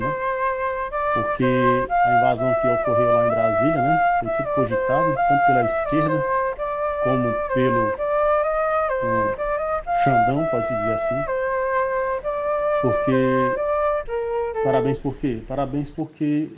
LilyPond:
\new Staff \with { instrumentName = "flute" } { \time 4/4 \tempo 4 = 128 c''2 d''4 c''4 | f''4 e''4 d''4 e''4 | f''4 e''8 d''8 c''4 f''4 | e''8 d''8 c''4 d''2 |
c''4 d''4 dis''4 c''4 | d''8 dis''8 f''4 e''2 | c''2 d''2 | c''4 d''4 ais'4 a'4 | }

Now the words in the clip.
né? Porque a invasão que ocorreu lá em Brasília, né, foi tudo cogitado, tanto pela esquerda como pelo o Xandão, pode-se dizer assim. Porque parabéns por quê? Parabéns porque